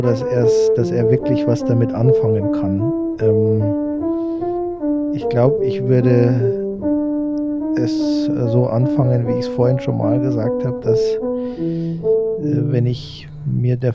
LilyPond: \new Staff \with { instrumentName = "tuba" } { \time 4/4 \tempo 4 = 150 c'8 b8 a4 f8 a8 d'4 | c'4 a4 d'4 e'4 | a4 d'4 e'4 f'4 | d'4 ais8 a8 g4 c'4 |
g4 d'2 dis'4 | d'4 cis'4 d'8 cis'8 b4 | cis'4 d'4 b4 a4 | b4 e4 a4 d4 | }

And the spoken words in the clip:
dass, er's, dass er wirklich was damit anfangen kann. Ähm, ich glaube, ich würde es äh, so anfangen, wie ich es vorhin schon mal gesagt habe, dass wenn ich mir der